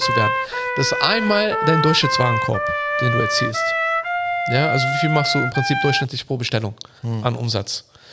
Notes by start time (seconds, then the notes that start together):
0.00 C5
0.52 B4
1.50 A4
2.01 C5
2.53 D5
3.53 E5
4.04 F5
5.53 G5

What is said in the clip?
zu werden. Das ist einmal dein Durchschnittswarenkorb, den du erzielst. Ja, also wie viel machst du im Prinzip durchschnittlich pro Bestellung an Umsatz?